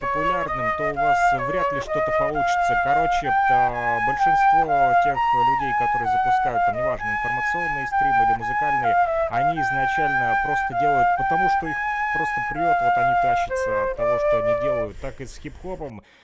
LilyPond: \new Staff \with { instrumentName = "flute" } { \time 4/4 \tempo 4 = 129 cis''4 dis''4 f''4 cis''4 | dis''4 f''2 g''4 | gis''4 g''4 f''4 ais''4 | gis''4 fis''4 f''8 dis''8 gis''4~ |
gis''4 g''4 gis''4 f''8 e''8 | f''8 g''2~ g''8 f''4 | g''4 gis''2 f''4~ | f''4 c''4 d''2 | }